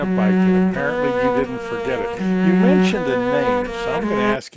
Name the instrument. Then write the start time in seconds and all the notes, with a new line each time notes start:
cello
0.00 F#3
0.74 B3
1.45 A#3
2.19 F#3
2.92 B3
3.65 A#3
4.02 G#3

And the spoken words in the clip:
a bike, and apparently you didn't forget it. You mentioned a name, so I'm going to ask